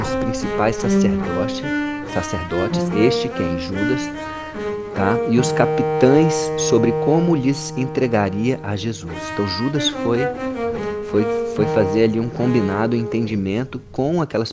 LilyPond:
\new Staff \with { instrumentName = "double bass" } { \time 4/4 \tempo 4 = 145 c'4 gis4 g4 c'4 | d'4 dis'4 f'8 f8 ais4 | c'4 d'4 dis'4 gis4 | ais4 dis2.~ |
dis1~ | dis2 dis'4. d'8 | c'8 b8 c'8 ais8 gis4 ais4 | dis2 gis2 | }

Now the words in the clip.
os principais sacerdotes, sacerdotes, este quem? Judas, tá? E os capitães sobre como lhes entregaria a Jesus. Então Judas foi foi, foi fazer ali um combinado entendimento com aquelas